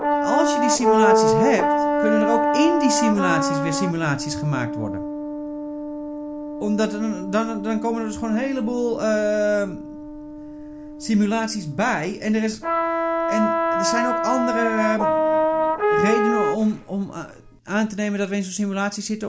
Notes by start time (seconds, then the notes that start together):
0.00 D4
0.79 A3
1.59 D4
3.15 C#4
3.94 D4
12.62 E4
14.99 D#4
15.79 G#4